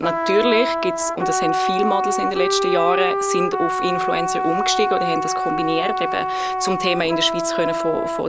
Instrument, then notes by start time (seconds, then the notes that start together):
trombone
0.02 E4
1.19 F#4
2.34 G4
3.51 F#4
7.07 E4